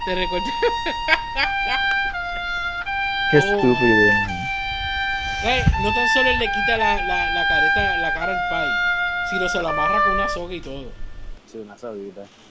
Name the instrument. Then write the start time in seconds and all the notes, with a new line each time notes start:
oboe
0.00 A#5
1.42 G5
2.13 F5
2.85 G5
3.57 A5
4.28 G5
5.72 A5
6.44 G5
6.78 A5
6.96 G5
8.19 F5
9.66 D5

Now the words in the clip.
Te recuerdo. Qué Oh, estúpido. No tan solo él le quita la, la, la careta, la cara al país, sino se lo amarra con una soga y todo. Sí, una sabita.